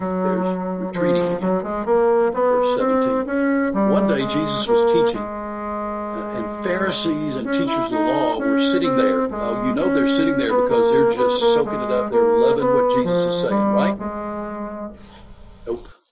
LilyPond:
\new Staff \with { instrumentName = "bassoon" } { \time 4/4 \tempo 4 = 129 fis2 f4 fis8 gis8 | ais4 b4 c'4 cis'4 | g4 gis4 ais4 gis4~ | gis1 |
cis'8 e'8 dis'4 cis'4 c'4 | gis4 cis'4. b8 ais4 | b8 ais8 gis4 ais4 b4 | f4 g4 gis2 | }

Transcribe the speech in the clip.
There's retreating again. Verse 17. One day Jesus was teaching uh, and Pharisees and teachers of the law were sitting there. Oh, you know they're sitting there because they're just soaking it up. They're loving what Jesus is saying, right? Nope,